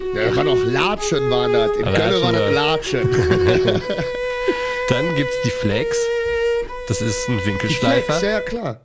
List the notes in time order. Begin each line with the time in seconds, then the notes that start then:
0.00 F#4
0.97 G#4
1.88 A#4
2.86 F#4
3.81 B4
5.71 A#4
6.68 B4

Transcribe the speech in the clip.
Ja, war noch Latschen waren das. In Latschen, Köln war das. Latschen. Dann gibt's die Flex. Das ist ein Die Winkelschleifer. Flex, ja, ja, klar.